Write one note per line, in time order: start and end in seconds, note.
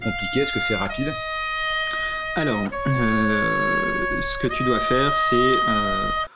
0.01 0.89 F5
0.89 2.68 D#5
2.71 4.49 C#5
4.49 6.27 D#5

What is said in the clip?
compliqué? Est-ce que c'est rapide? Alors, euh, ce que tu dois faire, c'est, euh,